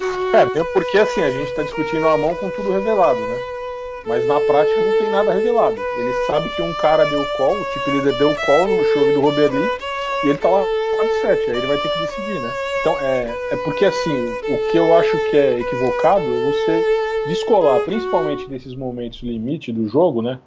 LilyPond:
\new Staff \with { instrumentName = "violin" } { \time 4/4 \tempo 4 = 104 fis'4 b'2 ais'4 | b'2. a'4~ | a'2 b'4 d''4~ | d''4 cis''4 d''8 e''8 a'4 |
d''8 b'8 cis''4 a'2 | d''4 cis''2 b'4~ | b'4 a'2 b'4 | a'2~ a'8 gis'8 fis'4 | }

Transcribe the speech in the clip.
É, porque assim, a gente está discutindo a mão com tudo revelado, né? Mas na prática não tem nada revelado. Ele sabe que um cara deu call, o tipo líder deu call no chove do Robert Lee, e ele tá lá de 7, aí ele vai ter que decidir, né? Então é, é porque assim, o que eu acho que é equivocado é você descolar, principalmente desses momentos limite do jogo, né?